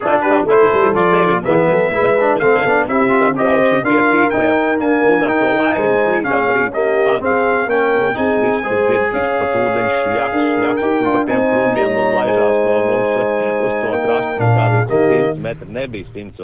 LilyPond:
<<
  \new Staff \with { instrumentName = "trumpet" } { \time 4/4 \tempo 4 = 125 a'8 b'8 c''4 d''4 e''4~ | e''4 f''4 e''4 dis''4 | f''4 g''4 gis''4 g''4 | gis''4 f''4 dis''4 f''4 |
g''4 gis''2 f''4~ | f''2~ f''8 g''4 gis''8~ | gis''8 ais''4 gis''2~ gis''8~ | gis''4 g''4 f''4 dis''4 | }
  \new Staff \with { instrumentName = "horn" } { \time 4/4 f'8 g'8 a'2 gis'8 a'8 | b'4 a'4 g'4 c''4 | ais'1 | c''4 gis'4 g'4 gis'4 |
ais'4 gis'4 c''4 cis''4~ | cis''4. ais'2 c''8~ | c''8 cis''4 c''2~ c''8~ | c''4 ais'4. gis'8 g'4 | }
  \new Staff \with { instrumentName = "trombone" } { \time 4/4 d'4 e'4 f'4 b4 | e'8 d'8 c'8 d'8 e'8 f'8 g'4 | f'4 dis'4 ais4 dis'4~ | dis'4 cis'4 ais4 c'4 |
cis'4 dis'4 gis'2~ | gis'2~ gis'8 g'8 f'8 dis'8~ | dis'1~ | dis'2 d'4 ais4 | }
  \new Staff \with { instrumentName = "tuba" } { \time 4/4 d'4 a8 g8 f4 e8 fis8 | gis4 a8 b8 c'2 | d'4 dis'4 d'4 dis'4 | gis4 cis'2 c'4 |
ais4 c'4 gis4 cis'4~ | cis'4. d'4 dis'8 d'8 c'8~ | c'8 g4 gis2~ gis8~ | gis4 ais4 ais,4 dis4 | }
>>